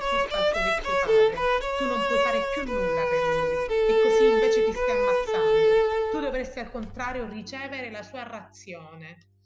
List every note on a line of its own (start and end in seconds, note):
0.00 0.26 C#5
0.30 0.53 D5
0.53 0.79 E5
0.84 1.06 C#5
1.06 1.32 A4
1.36 1.61 B4
1.61 2.66 C#5
2.67 3.68 B4
3.68 4.73 A4
4.75 5.26 B4
5.26 6.31 A4